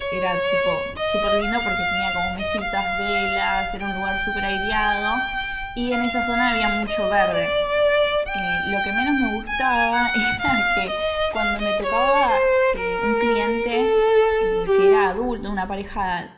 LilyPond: \new Staff \with { instrumentName = "violin" } { \time 4/4 \tempo 4 = 127 cis''2 dis''4 f''4~ | f''4 dis''8 f''2~ f''8 | g''1~ | g''8 f''2 dis''4 d''8~ |
d''4. g''2~ g''8 | gis''4 fis''4 f''4 dis''4 | f''8 dis''8 cis''4 c''4 ais'4~ | ais'4 a'2 g'4 | }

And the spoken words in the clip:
era tipo súper lindo porque tenía como mesitas, velas, era un lugar súper aireado y en esa zona había mucho verde. Eh, lo que menos me gustaba era que cuando me tocaba eh, un cliente eh, que era adulto, una pareja